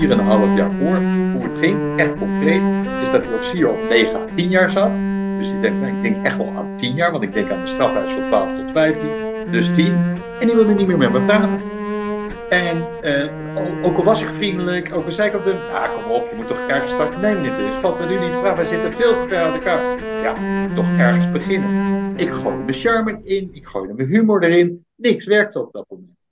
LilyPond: \new Staff \with { instrumentName = "cello" } { \time 4/4 \tempo 4 = 84 g4 fis4 d4 g4 | c'8 b8 a4 g2~ | g2~ g16 c'4.~ c'16~ | c'16 a4 f4 ais4 g8.~ |
g16 gis4 ais4 dis4.~ dis16~ | dis4 ais2 b4 | c'4 b4 a8 b8 c'8 b8 | a8 g8 f4 g4 c4 | }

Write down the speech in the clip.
4,5 jaar voor. Hoe het ging, echt concreet, is dat die officier op 9 à 10 jaar zat. Dus die denkt, nou, ik denk echt wel aan 10 jaar, want ik denk aan de strafeis van 12 tot 15, dus 10. En die wilde niet meer met me praten. En uh, ook al was ik vriendelijk, ook al zei ik op de, nou kom op, je moet toch ergens starten. Nee meneer Teus, valt met u niet te praten, wij zitten veel te ver uit elkaar. Ja, je moet toch ergens beginnen. Ik gooide mijn charme in, ik gooide mijn humor erin, niks werkte op dat moment.